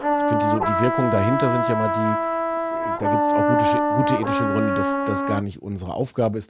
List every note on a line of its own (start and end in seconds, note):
0.00 0.60 D4
0.62 3.02 E4
3.02 4.22 D4
4.24 5.42 C#4